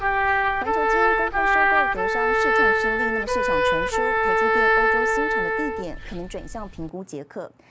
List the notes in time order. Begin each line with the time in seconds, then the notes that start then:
0.00 G4
0.65 A4
1.32 G4
1.96 A4
3.27 B4
3.91 A4